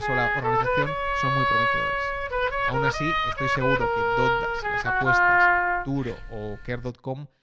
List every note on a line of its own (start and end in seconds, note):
0.00 0.42 G#4
0.43 0.64 A4
0.64 0.85 B4
0.85 2.30 C#5
2.30 2.50 B4
2.50 2.71 C#5
2.73 2.92 A#4
2.92 3.34 D#5
3.36 3.57 C#5
3.60 3.79 B4
3.79 4.62 A#4
4.62 4.83 G#4
4.84 5.04 F#4
5.04 5.88 F4